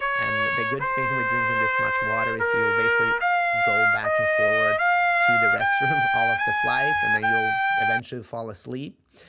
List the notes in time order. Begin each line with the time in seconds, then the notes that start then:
0.00 C#5
0.79 C5
2.39 A#4
3.20 F5
4.02 D#5
4.78 F5
5.59 G5
6.38 G#5
7.22 G5